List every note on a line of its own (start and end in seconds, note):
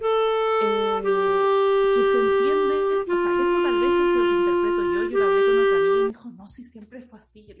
0.00 1.02 A4
1.03 3.06 G4
3.06 5.10 F4
5.12 6.10 G4